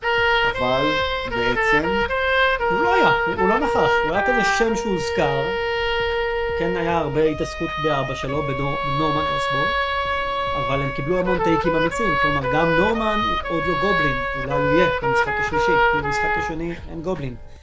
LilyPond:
\new Staff \with { instrumentName = "oboe" } { \time 4/4 \tempo 4 = 116 ais'4 c''4. ais'8 a'8 ais'8 | c''4 ais'4. a'8 ais'4 | g'4 ais'2.~ | ais'2 dis''2 |
cis''1~ | cis''4.~ cis''16 b'16 a'8 b'8 cis''4 | b'4 dis''4 cis''2 | b'4 ais'8 gis'8 ais'4 gis'4 | }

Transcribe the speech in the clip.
אבל בעצם... הוא לא היה, הוא, הוא לא נכח, הוא היה כזה שם שהוזכר, כן היה הרבה התעסקות באבא שלו, בנור, בנורמן אוסבורג, אבל הם קיבלו המון טייקים אמיצים, כלומר גם נורמן הוא עוד לא גובלין, אולי הוא יהיה במשחק השלישי, אפילו במשחק השני אין גובלין.